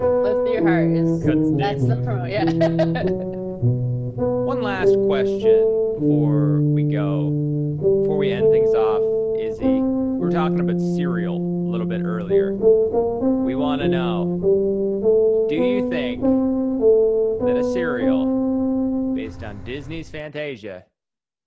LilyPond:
\new Staff \with { instrumentName = "tuba" } { \time 4/4 \tempo 4 = 100 b4 e4 dis8 cis8 b,4 | e4 fis4 b,4 b4 | g4 a4 d2~ | d4 g4 a2 |
c'4 f2.~ | f8 g8 a8 ais8 c'4 f4 | g4 a4 b4 c'4 | a4 b4 c'2 | }